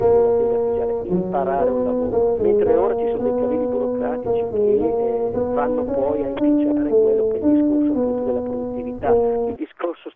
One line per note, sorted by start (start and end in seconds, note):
0.00 1.06 A#3
1.09 1.58 F#3
1.58 2.11 B3
2.12 2.38 A#3
2.38 2.64 G#3
2.65 3.18 A#3
3.19 4.25 B3
4.25 4.51 A#3
4.51 4.78 G#3
4.80 5.33 A#3
5.33 5.86 B3
5.87 6.38 C#4
6.38 6.89 D4
6.89 7.42 A3
7.42 7.94 D4
7.94 9.00 B3
9.05 9.56 A#3